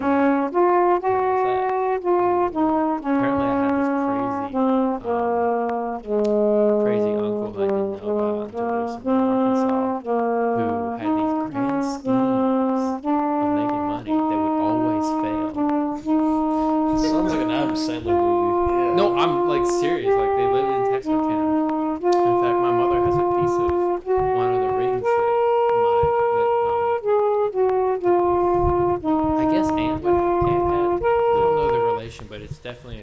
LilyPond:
\new Staff \with { instrumentName = "saxophone" } { \time 4/4 \tempo 4 = 60 cis'8 f'8 fis'4 f'8 dis'8 cis'4~ | cis'8 c'8 ais4 gis4. g8 | gis8 ais8 c'4 ais4 dis'8 cis'8 | c'4 d'4 dis'4. d'8 |
dis'2 f'2 | g'4 dis'4 f'2 | fis'4 ais'2 gis'8 fis'8 | f'4 dis'4 f'4 ais'4 | }